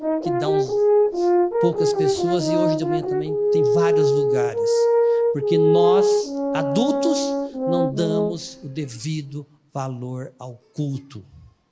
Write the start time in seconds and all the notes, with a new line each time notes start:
0.00 D#4
0.24 F4
0.44 G4
0.68 G#4
1.12 F4
1.51 A#4
1.74 G#4
1.94 G4
2.17 F4
2.38 D#4
2.80 F4
3.03 F#4
3.25 G#4
4.53 A#4
5.38 G#4
6.23 C#4
7.52 C4
7.93 G#3